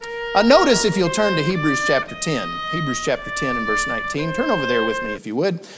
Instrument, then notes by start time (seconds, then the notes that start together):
oboe
0.00 A#4
1.03 C5
1.53 D5
2.07 D#5
3.13 D5
4.17 C5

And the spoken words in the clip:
Uh, notice if you'll turn to Hebrews chapter 10, Hebrews chapter 10 and verse 19. Turn over there with me if you would.